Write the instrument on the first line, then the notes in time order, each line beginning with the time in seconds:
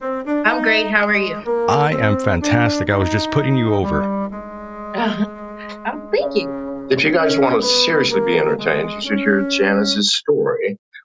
bassoon
0.00 C4
0.25 D4
0.45 D#4
0.94 G#3
1.44 A#3
1.90 C4
2.40 D4
2.86 D#4
3.82 G3
4.30 G#3
6.18 C#3
7.14 C#4
7.60 B3
8.09 A#3
8.57 G#3
9.03 C#4